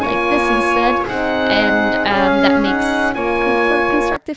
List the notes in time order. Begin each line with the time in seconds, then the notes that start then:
0.00 A#3 F4 C#5 G#5
1.05 C4 D#4 G#4 F#5
2.07 C#4 F5
2.62 D#4 F#5
3.13 A#3 F4 C#5 G#5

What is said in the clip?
like this instead? And um, that makes for constructive